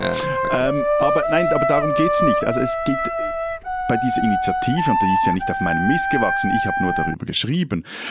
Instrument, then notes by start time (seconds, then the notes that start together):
flute
0.00 C5
0.63 D5
1.22 E5
1.81 D5
2.40 E5
3.63 F#5
4.76 A5
5.38 G5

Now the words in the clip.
Ja, okay. ähm, aber nein, aber darum geht's nicht. Also es geht bei dieser Initiative, und die ist ja nicht auf meinem Mist gewachsen, ich habe nur darüber geschrieben.